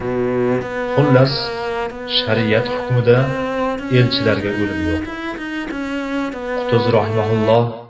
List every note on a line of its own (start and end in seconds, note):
0.00 0.61 B2
0.61 1.24 B3
1.27 1.90 A#3
1.90 3.16 B3
3.17 3.78 C4
3.78 4.40 C#4
4.40 5.03 D#4
5.05 5.37 E4
5.37 5.68 D#4
5.70 6.32 C#4
6.32 6.94 B3
6.94 7.56 A3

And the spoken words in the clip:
Xullas shariat hukmida elchilarga o'lim yo'q. Qutuz rohimaulloh